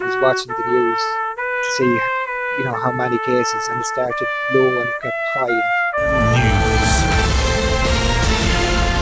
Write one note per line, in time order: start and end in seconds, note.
0.00 0.45 F#4
0.49 1.37 A4
1.37 1.81 B4
1.81 2.26 C5
2.26 2.71 B4
2.73 4.09 A4
4.09 5.00 D5
5.01 5.46 E5
5.47 5.92 F5
5.92 6.35 D5
6.35 7.26 G5